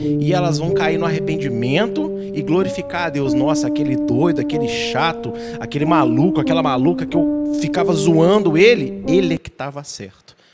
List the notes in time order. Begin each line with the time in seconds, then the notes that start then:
0.00 D3
0.67 G3
2.60 C#4
3.24 D4
4.51 A#3
5.79 D#4
6.43 C4
7.12 D4
7.74 G3
9.04 C4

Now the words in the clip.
e elas vão cair no arrependimento e glorificar a Deus. Nossa, aquele doido, aquele chato, aquele maluco, aquela maluca que eu ficava zoando ele, ele é que estava certo.